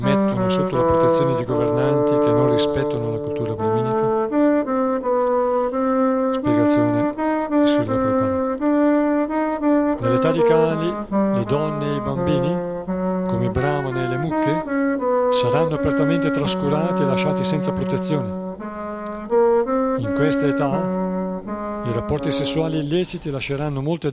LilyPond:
\new Staff \with { instrumentName = "bassoon" } { \time 4/4 \tempo 4 = 84 g8 fis8 e4 d2~ | d4 a4 d'8 c'8 b4 | c'4 d'4 dis'8 d'8 c'4 | d'4 dis'8 d'8 c'8 ais8 gis8 g8 |
gis4 f4 fis4 fis'8 f'8 | dis'8 cis'8 b4 cis'4 fis4~ | fis2 gis4 ais8 c'8 | cis'4 fis4 gis4 cis4 | }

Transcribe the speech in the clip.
mettono sotto la protezione di governanti che non rispettano la cultura brahminica? Spiegazione di Srila Prabhupada. Nell'età di Kali le donne e i bambini, come i brahmane e le mucche, saranno apertamente trascurati e lasciati senza protezione. In questa età i rapporti sessuali illeciti lasceranno molte